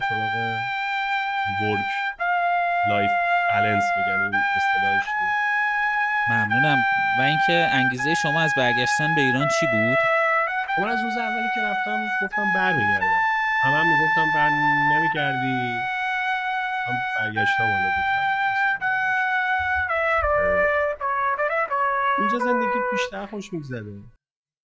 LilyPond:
\new Staff \with { instrumentName = "trumpet" } { \time 4/4 \tempo 4 = 83 g''2. f''4~ | f''2 g''4 gis''4~ | gis''4 g''2 gis''4~ | gis''4 e''4. fis''16 g''16 fis''4~ |
fis''4 gis''4 a''2~ | a''4 fis''2. | g''2 fis''4. e''8 | d''4 cis''8 d''16 e''16 cis''4 b'4 | }